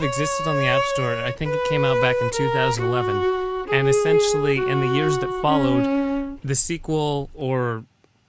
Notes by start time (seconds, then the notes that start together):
0.00 C#5
1.44 B4
2.31 A#4
2.78 F#4
3.67 G#4
4.55 F#4
5.46 C#4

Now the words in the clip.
existed on the App Store. I think it came out back in 2011 and essentially in the years that followed, the sequel or